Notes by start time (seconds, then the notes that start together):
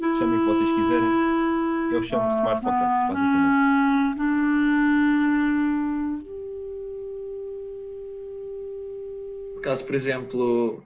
0.00 E4
2.08 A3
2.61 B3
3.11 C#4
4.15 D4
6.21 G4